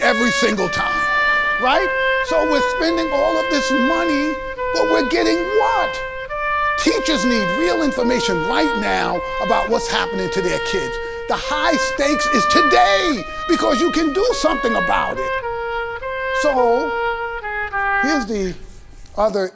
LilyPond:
\new Staff \with { instrumentName = "oboe" } { \time 4/4 \tempo 4 = 105 cis''4 d''2 c''4 | b'4 c''2. | b'4 c''2 d''4 | c''2 ais'2 |
c''4 ais'2. | c''4 d''2 dis''4~ | dis''4 cis''4. c''8 ais'4 | c''4 ais'4. gis'8 g'4 | }